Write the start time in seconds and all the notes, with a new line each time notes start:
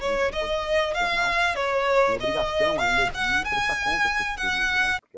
0.00 C#5
0.32 D#5
0.94 F5
1.55 C#5
2.20 D#5
2.78 F5
3.14 F#5
3.44 G#5
4.37 F#5